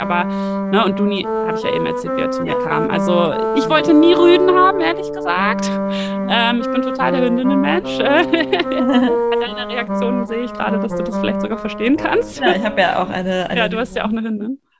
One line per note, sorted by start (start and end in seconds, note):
0.00 1.22 G3
1.22 1.60 A3
1.60 2.01 B3
2.05 2.46 C4
2.47 2.67 B3
2.68 2.89 A3
2.89 3.30 G3
3.30 3.71 A3
3.71 5.35 D3
5.35 6.57 G3
6.57 6.98 C4
6.99 7.40 F3
7.42 7.80 G3
7.80 8.62 C3
8.62 9.03 C4
9.04 9.45 A#3
9.45 9.86 G#3
9.86 10.26 G3
10.26 10.66 G#3
10.66 10.87 G3
10.89 11.10 F3
11.10 11.48 G3
11.48 11.90 G#3
11.94 12.34 G#2
12.34 13.17 C#3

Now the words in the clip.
Aber, ne, und Duni habe ich ja eben erzählt, wie er zu ja. mir kam. Also ich wollte nie Rüden haben, ehrlich gesagt. Ähm, ich bin total der Hündinnenmensch. An deiner Reaktion sehe ich gerade, dass du das vielleicht sogar verstehen kannst. Ja, ich habe ja auch eine, eine. Ja, du hast ja auch eine Hündin.